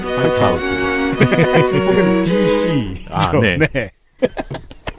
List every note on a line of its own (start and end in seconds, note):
0.00 0.56 B3
0.00 0.58 B3
0.00 1.42 F#4
0.06 0.57 D#5
0.57 1.14 A#3
0.57 1.16 C#4
0.57 1.13 F#5
1.14 1.70 B3
1.14 1.40 B3
1.14 1.71 D#5
1.40 1.96 F#4
1.40 1.70 B4
1.70 2.26 F#3
1.70 2.26 A#4
1.70 2.26 C#5
2.02 2.30 E4
2.26 2.85 G#3
2.26 2.87 D#4
2.26 2.84 G#4
2.26 2.82 B4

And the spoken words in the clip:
화이트 하우스 죠. 혹은 DC. 아, 네. 네.